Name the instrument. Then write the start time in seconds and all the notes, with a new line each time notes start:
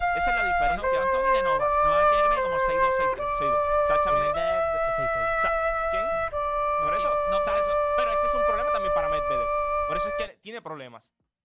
flute
0.00 F5
0.82 C5
1.59 D5
2.36 C5
3.18 D5
4.33 E5
6.31 D5